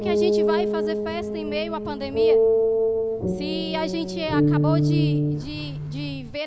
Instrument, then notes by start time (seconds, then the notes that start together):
tuba
0.00 G#3
2.13 A3
3.22 F#3
4.30 D3